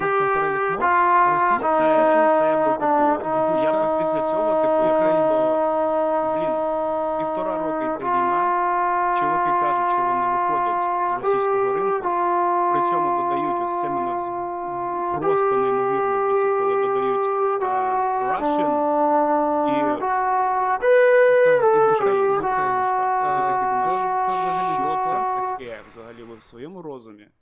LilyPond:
\new Staff \with { instrumentName = "trombone" } { \time 4/4 \tempo 4 = 75 g'4 f'4 dis'4. d'8 | dis'1~ | dis'2 f'2~ | f'2 g'4 f'4~ |
f'2. g'4~ | g'2 fis'4 d'4~ | d'4 fis'4 b'4 a'8 g'8 | fis'1 | }